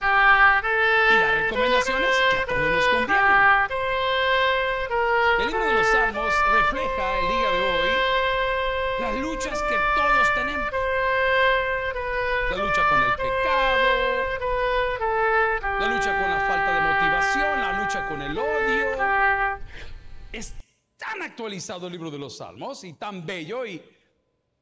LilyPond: \new Staff \with { instrumentName = "oboe" } { \time 4/4 \tempo 4 = 98 g'4 a'4. b'8 c''4 | b'4 g'4 c''2 | ais'4 a'4 d''4 c''4~ | c''2.~ c''8 d''8~ |
d''4. c''2 b'8~ | b'8 d''4 c''2 b'8~ | b'8 a'4 g'2~ g'8~ | g'2 a'4 g'4 | }